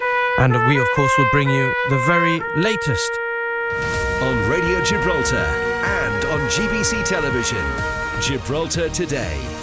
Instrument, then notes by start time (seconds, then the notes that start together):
trumpet
0.00 B4
0.50 A4
0.74 B4
0.95 C5
1.45 B4
1.90 C5
2.39 A#4